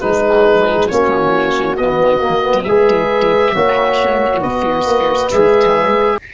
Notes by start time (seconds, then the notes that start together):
0.00 G#3 D#4 G#4 B4
0.88 A#3 C#4 F#4 C#5
1.76 B3 D#5
2.19 A#3
2.42 B3
2.63 G#3 G#4 B4 E5
3.53 A#3 F#4 C#5
4.40 B3 B4 D#5
4.86 A#3
5.30 G#3 G#4 E5